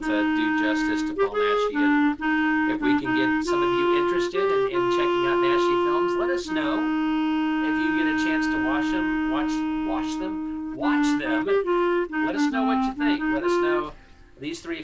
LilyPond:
\new Staff \with { instrumentName = "clarinet" } { \time 4/4 \tempo 4 = 139 dis'2~ dis'8. g'16 gis'4 | d'4 dis'4. d'8 dis'4 | f'2 g'4 f'4~ | f'2. dis'4~ |
dis'1~ | dis'1~ | dis'4 d'4 dis'8 g'8 f'4 | dis'8 d'8 c'4 d'8 dis'8 f'4 | }